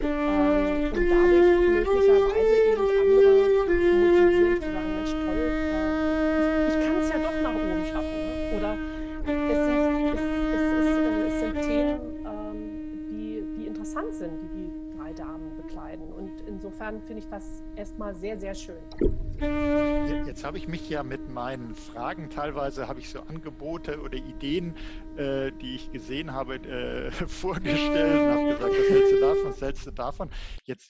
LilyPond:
\new Staff \with { instrumentName = "viola" } { \time 4/4 \tempo 4 = 65 d'4 f'4 g'8 a'8 g'4 | f'4 dis'2.~ | dis'2 d'4 dis'4~ | dis'8 d'8 dis'2.~ |
dis'1~ | dis'4 d'4 dis'2~ | dis'1~ | dis'2 d'4 g'4 | }